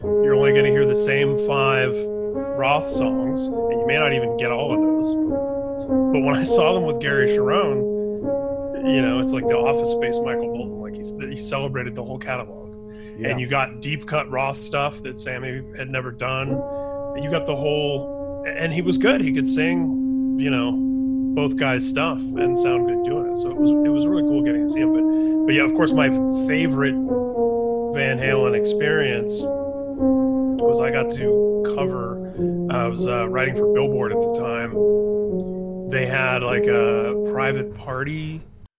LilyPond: \new Staff \with { instrumentName = "tuba" } { \time 4/4 \tempo 4 = 51 gis2 cis'8 c'8 ais4 | dis'8 cis'8 c'8 ais8 gis4 cis'8 c'8 | ais4 gis2.~ | gis2 cis'2 |
c'2. f'4 | d'4 dis'4 c'4 b16 ais8. | gis4 cis'8 c'8 ais8 gis8 fis8 f8 | fis8 gis8 ais8 gis8 fis4 gis4 | }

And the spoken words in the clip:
you're only going to hear the same five Roth songs, and you may not even get all of those. But when I saw them with Gary Cherone, you know, it's like the Office Space Michael Bolton. Like he, he celebrated the whole catalog Yeah. and you got deep cut Roth stuff that Sammy had never done. You got the whole, and he was good. He could sing, you know, both guys' stuff and sound good doing it. So it was it was really cool getting to see him. But but yeah, of course, my favorite Van Halen experience was I got to cover. Uh, I was uh, writing for Billboard at the time. They had like a private party,